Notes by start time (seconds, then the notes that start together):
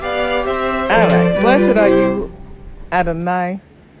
0.00 B3 G4 D5 F5
0.45 C4 C5 E5
0.89 F3 A4 D5
1.35 G3 G4 B4
1.55 F4
1.75 C3 E4 G4 C5